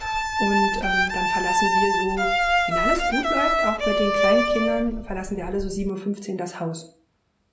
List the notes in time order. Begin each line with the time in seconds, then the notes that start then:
0.00 A5
0.82 G5
1.09 A5
2.16 F5
2.70 E5
2.99 F5
3.11 G5
3.23 E5
3.79 D5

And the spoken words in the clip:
Und ähm, dann verlassen wir so, wenn alles gut läuft, auch mit den kleinen Kindern, verlassen wir alle so 7.15 Uhr das Haus.